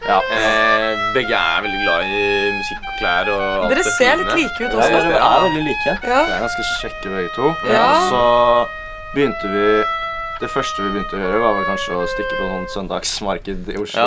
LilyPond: \new Staff \with { instrumentName = "oboe" } { \time 4/4 \tempo 4 = 150 ais'8 c''8 d''4 e''4 f''4 | g''4 gis''2 g''4 | gis''8 fis''8 f''4 dis''4 f''8 fis''8 | gis''4 ais''4 gis''4 fis''4 |
f''4 dis''2.~ | dis''2. e''4~ | e''2 dis''2 | cis''2 c''2 | }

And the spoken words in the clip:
Ja. Eh, begge er veldig glad i musikk og klær og alt Dere det ser litt like ut også. ja, Dere er veldig like. ja. Vi er ganske kjekke begge to. Ja. Og så begynte vi Det første vi begynte å gjøre, var vel kanskje å stikke på en sånn søndagsmarked i Oslo.